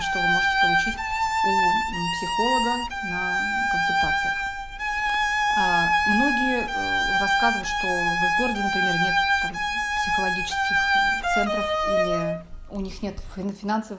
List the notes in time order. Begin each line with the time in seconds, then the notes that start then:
0.00 G5
0.97 A5
1.92 A#5
2.90 G5
4.78 G#5
6.68 G5
7.63 G#5
8.55 G5
9.54 G#5
10.50 G5
11.23 F5
11.46 D#5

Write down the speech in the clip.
что вы можете получить у психолога на консультациях. А, многие э, рассказывают, что в их городе, например, нет там, психологических э, центров или у них нет финансовой